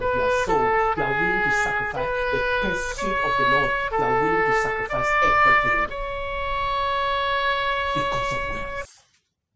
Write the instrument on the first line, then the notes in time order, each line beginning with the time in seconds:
oboe
0.00 B4
0.47 A4
0.96 G#4
1.96 B4
2.96 C#5
3.91 A4
4.89 D5
5.89 C#5